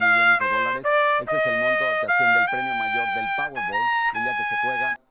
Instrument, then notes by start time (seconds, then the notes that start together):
trumpet
0.00 F5
0.39 C5
0.84 D5
1.27 D#5
2.07 F5
2.47 G5
3.55 G#5
3.72 A#5
4.14 G#5